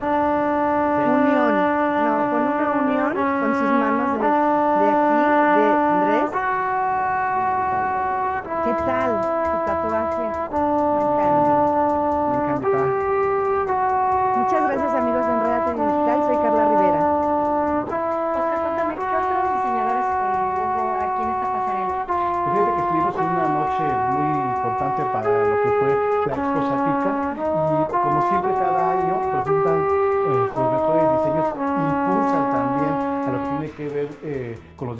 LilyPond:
\new Staff \with { instrumentName = "trombone" } { \time 4/4 \tempo 4 = 57 d'2. cis'4 | d'2 fis'2 | e'2 d'2 | g'4 fis'4 e'4 d'4~ |
d'4 e'4 fis'2~ | fis'4 f'4 fis'2 | gis'4 cis'4 dis'8 f'8 fis'4 | g'4 dis'4 cis'2 | }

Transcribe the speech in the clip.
unión. No, con una unión con sus manos de, de aquí, de Andrés. Tal. ¿Qué tal tu tatuaje, Mancandi? Mancandy, pa. Muchas gracias amigos de Enredate Digital, soy Carla Rivera. Oscar, cuéntame, ¿qué otros diseñadores eh, hubo aquí en esta pasarela? Pues fíjate que estuvimos en una noche muy importante para lo que fue la Expo Zapica y como siempre cada año presentan eh, los mejores diseños, impulsan también a lo que tiene que ver eh, con los